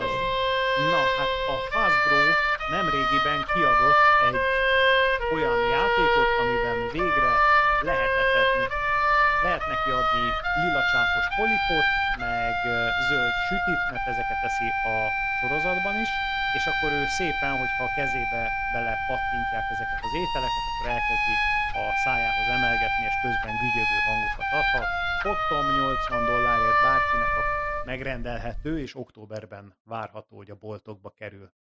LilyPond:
\new Staff \with { instrumentName = "oboe" } { \time 4/4 \tempo 4 = 69 c''2 d''4 dis''4 | d''4 c''4 ais'2 | d''4 c''4 d''4 dis''4 | f''4 g''4 f''2 |
g''1~ | g''2. ais''4 | gis''4 g''2 gis''4 | g''8 f''8 dis''4 d''2 | }